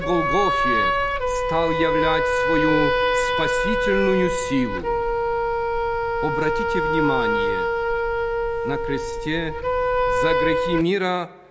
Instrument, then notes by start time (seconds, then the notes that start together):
oboe
0.00 C#5
1.19 B4
4.83 A#4
9.62 B4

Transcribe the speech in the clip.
Голгофе стал являть свою спасительную силу. Обратите внимание, на кресте за грехи мира